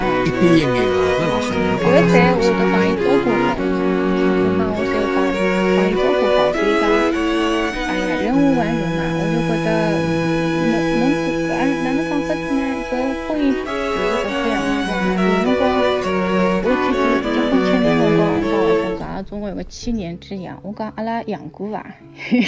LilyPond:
<<
  \new Staff \with { instrumentName = "violin" } { \time 4/4 \tempo 4 = 101 b'8 cis''8 dis''2 cis''8 b'8 | ais'4 gis'8 ais'8 fis'2 | cis''2 d''4 e''4 | fis''2 gis''2~ |
gis''1~ | gis''2. e''4 | fis''4. e''8 d''4 cis''4 | b'8 cis''8 d''2 cis''4 | }
  \new Staff \with { instrumentName = "violin" } { \time 4/4 fis'4 b'4. ais'8 gis'4 | fis'4 f'4 cis'2 | fis'4 ais'4 b'4 gis'4 | cis''4 b'2.~ |
b'1~ | b'2. cis''4~ | cis''4 b'8 ais'8 b'4 ais'4 | fis'4 e'8 fis'8 gis'4 a'4 | }
  \new Staff \with { instrumentName = "viola" } { \time 4/4 dis'8 e'8 fis'4 b4 cis'4~ | cis'4. b8 ais2 | cis'4 fis'2 e'4~ | e'4 dis'4 e'2~ |
e'1~ | e'2~ e'8 fis'8 gis'4 | cis'4 fis'2. | d'8 cis'8 b4 e'2 | }
  \new Staff \with { instrumentName = "cello" } { \time 4/4 b,4 b8 ais8 gis8 fis8 f4 | fis4 cis4 fis2 | ais4 fis4 b4 cis'8 b8 | a4 b4 e2~ |
e1~ | e4 e'4. dis'8 cis'8 b8 | ais8 gis8 fis4 b4 fis4 | b8 a8 gis8 fis8 e4 a4 | }
>>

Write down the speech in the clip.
一板一眼哦，搿老吓人。侬帮搿张师傅说侪我得帮伊啊，照顾好的嘛。我讲我侪要帮帮伊照顾好，所以讲，哎呀，人无完人嘛，我就觉得能能过，哎，哪能讲法子呢？搿婚姻就是搿副样子的嘛。有辰光，我天子结婚七年辰光，我帮老公讲，阿拉中国有个七年之痒，我讲阿拉养过伐？